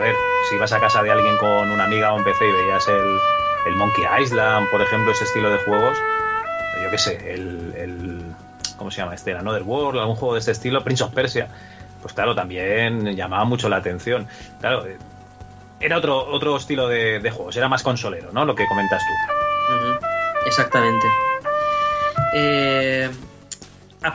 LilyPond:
\new Staff \with { instrumentName = "trumpet" } { \time 4/4 \tempo 4 = 84 b'4 cis''8 d''8 e''4 cis''4 | d''4 cis''4 b'2 | a'4 e''4 fis''2~ | fis''1~ |
fis''1~ | fis''1~ | fis''2 a''4 d''4 | e''8 d''8 c''4 d''4 e''4 | }